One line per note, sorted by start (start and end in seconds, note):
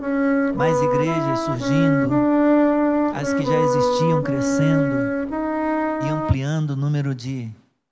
0.00 0.53 C#4
0.56 1.04 B3
1.04 1.57 E4
1.59 2.08 C#4
2.08 3.13 D4
3.21 3.43 C#4
3.43 4.22 B3
4.22 5.27 C#4
5.30 6.34 D#4